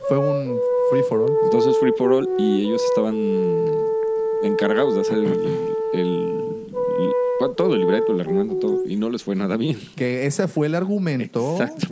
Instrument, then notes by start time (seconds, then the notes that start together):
horn
0.00 C#5
0.45 B4
1.10 A4
1.99 G4
2.18 F#4
2.63 B4
3.09 A4
6.72 B4
7.56 A4
8.25 G4
8.48 F#4